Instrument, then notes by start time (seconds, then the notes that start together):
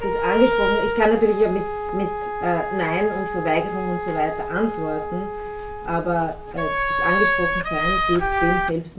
oboe
0.00 A#4
1.08 G#4
6.57 C#5
7.64 D#5
8.19 G4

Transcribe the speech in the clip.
das angesprochen, ich kann natürlich mit, mit äh, Nein und Verweigerung und so weiter antworten, aber äh, das Angesprochensein geht dem selbst